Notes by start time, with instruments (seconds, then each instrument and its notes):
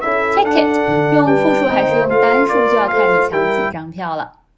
0.00 tuba C#4, trombone E4, horn A4, trumpet E5
0.42 tuba D4, trombone D4, trumpet F#5
0.87 tuba D3
1.26 tuba G3, horn B4, trumpet G5
1.67 tuba C4, trombone D#4, horn C5
1.88 tuba A#3
2.09 tuba A3, trombone F4, trumpet F5
2.48 tuba A#3, horn A#4, trumpet D5
2.87 tuba A3, horn C5, trumpet F5
3.30 tuba G3, trombone E4, horn A#4, trumpet G5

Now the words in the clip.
ticket 用复数还是用单数，就要看你抢几张票了。